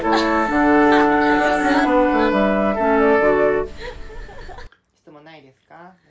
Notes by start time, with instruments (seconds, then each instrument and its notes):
0.00 bassoon A3, clarinet E4, oboe A4, flute C#5
0.47 bassoon D3, clarinet D4, flute F#5
1.37 bassoon D4
1.61 bassoon C#4
1.84 bassoon B3, oboe B4
2.13 bassoon A3
2.30 bassoon G3, flute E5
2.75 bassoon A3, clarinet C#4, oboe A4
2.99 flute D5
3.19 bassoon D3, clarinet F#4